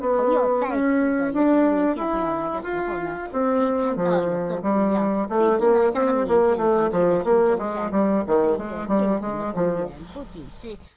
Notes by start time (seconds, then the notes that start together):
0.00 B3
0.67 C#4
1.33 D4
1.96 E4
2.63 F4
3.32 C4
3.96 F3
4.62 G3
5.28 A3
5.59 A#3
5.94 C4
6.27 A#3
6.57 A3
6.91 F3
7.24 A#3
7.58 G#3
7.91 G3
8.27 D#3
8.57 G#3
8.87 G3
9.20 G#3
9.55 F3